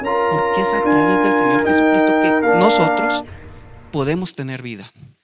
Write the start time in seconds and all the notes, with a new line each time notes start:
0.00 C#4 F4 A#4 A#5
0.83 D4 G#5
1.62 D#4 G5
2.42 A#3 D4 F5